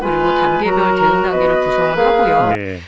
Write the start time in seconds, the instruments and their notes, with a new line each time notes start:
0.00 bassoon G#3, clarinet F4, oboe B4, flute G#5
0.62 bassoon F#3, clarinet F#4, oboe A#4, flute A#5
1.29 bassoon B3, oboe B4, flute D#5
1.94 bassoon A#3, clarinet G#4, flute F5
2.25 bassoon G#3